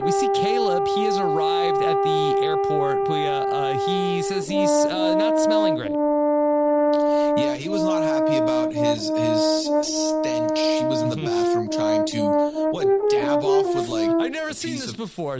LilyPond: \new Staff \with { instrumentName = "horn" } { \time 4/4 \tempo 4 = 134 g'1~ | g'1~ | g'2 d'4 dis'4~ | dis'4 d'2.~ |
d'4 dis'2~ dis'8 d'8 | dis'4. d'8 dis'2~ | dis'4 f'4 dis'4 d'4 | dis'8 g'8 gis'8 d'8 g'8 f'8 e'4 | }